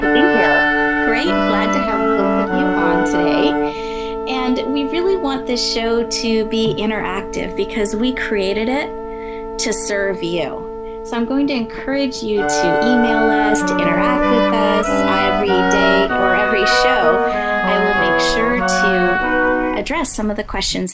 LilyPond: <<
  \new Staff \with { instrumentName = "flute" } { \time 4/4 \tempo 4 = 97 fis''2 e''2 | fis''2 e''2~ | e''1~ | e''1~ |
e''1 | fis''2 d''2 | e''4 fis''8 e''8 dis''2~ | dis''4 cis''2 b'4 | }
  \new Staff \with { instrumentName = "oboe" } { \time 4/4 a'2 b'4 a'4~ | a'1~ | a'1~ | a'1~ |
a'1~ | a'2. b'8 ais'8 | b'4 ais'4 fis'2 | gis'2 fis'2 | }
  \new Staff \with { instrumentName = "clarinet" } { \time 4/4 d'2. cis'4 | d'2 cis'2~ | cis'1~ | cis'1~ |
cis'1 | d'1 | cis'8 b8 cis'4 b2~ | b2 ais4 dis'4 | }
  \new Staff \with { instrumentName = "bassoon" } { \time 4/4 d2 g4 a8 g8 | fis8 e8 d4 a2~ | a1~ | a1~ |
a1 | d2 fis4 g4 | g,4 fis4 b,4 b8 ais8 | gis8 fis8 e4 fis4 b,4 | }
>>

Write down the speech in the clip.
to be here. Great. Glad to have both of you on today. And we really want this show to be interactive because we created it to serve you. So I'm going to encourage you to email us, to interact with us. Every day or every show, I will make sure to address some of the questions